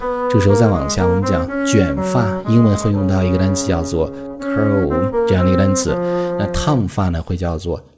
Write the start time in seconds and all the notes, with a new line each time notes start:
0.00 B3
0.48 A#3
0.73 G#3
0.98 A#3
1.21 C4
1.47 C#4
1.95 F#3
2.43 G#3
2.93 C#3
4.38 C#4
4.89 C4
5.11 A#3
5.37 C4
5.86 F3